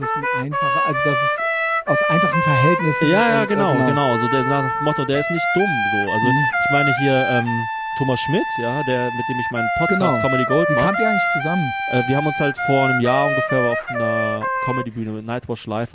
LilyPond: \new Staff \with { instrumentName = "trumpet" } { \time 4/4 \tempo 4 = 129 a'8 b'8 cis''4 d''4 e''4 | d''4 c''4 b'4. a'8~ | a'2. e''8 f''8 | g''4 a''4 f''4 g''4 |
a''1~ | a''8 f''4 e''4 d''4 f''8~ | f''8 g''2~ g''8 f''4 | dis''4 d''8 dis''16 f''16 d''4 c''4 | }